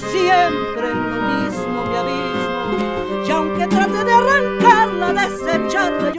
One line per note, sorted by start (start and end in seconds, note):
0.00 1.16 G#3
0.00 0.78 G#4
0.00 0.77 C5
0.00 1.51 D#5
0.78 1.53 D#4
0.78 1.50 A#4
1.19 1.54 G3
1.50 3.07 F3
1.50 3.07 G#4
1.50 3.81 C5
1.50 3.05 F5
3.07 5.38 G3
3.07 6.13 G4
3.07 5.38 D5
3.85 5.37 B4
5.37 5.75 C4
5.37 6.13 C5
5.37 6.13 D#5
5.75 6.13 D4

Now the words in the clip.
siempre en lo mismo mi abismo. Y aunque trate de arrancarla, desecharla y